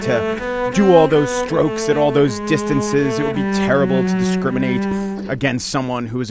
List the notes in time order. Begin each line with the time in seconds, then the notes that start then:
0.00 A3
0.38 B3
0.73 C4
1.13 B3
1.48 A3
2.26 G#3
2.98 A3
3.34 G3
3.72 F#3
4.49 G3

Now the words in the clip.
to do all those strokes at all those distances. It would be terrible to discriminate against someone who is